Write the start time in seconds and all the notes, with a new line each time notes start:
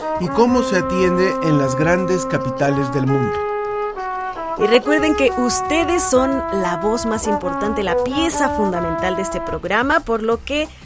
0.00 D#4
0.25 C#4
0.46 C4
2.66 C#4
3.06 G#4
3.95 F#4
4.36 E4
4.60 F#4
4.85 G#4
5.27 F#4
6.14 E4
7.24 D4
7.42 C#4
7.87 B3
8.09 C#4
8.32 D4
8.73 E4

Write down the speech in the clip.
y cómo se atiende en las grandes capitales del mundo. Y recuerden que ustedes son la voz más importante, la pieza fundamental de este programa, por lo que,